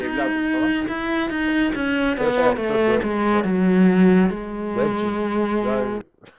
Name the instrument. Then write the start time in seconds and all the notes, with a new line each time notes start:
cello
0.00 D#4
0.88 E4
1.29 D#4
1.75 C#4
2.17 B3
2.56 A3
3.02 G#3
3.44 F#3
4.29 G#3